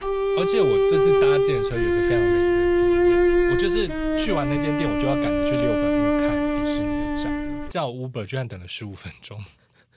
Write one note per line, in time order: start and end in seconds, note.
0.01 1.73 G4
1.73 3.87 F4
3.88 4.26 D#4
4.26 7.69 D4